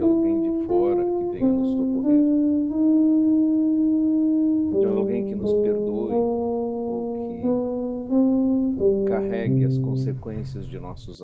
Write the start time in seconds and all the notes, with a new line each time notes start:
0.00 E4
0.68 F4
1.40 C4
2.03 D4
2.70 D#4
4.72 G3
5.42 G#3
6.09 A#3
7.42 B3
8.09 C4
8.78 G3
9.44 C3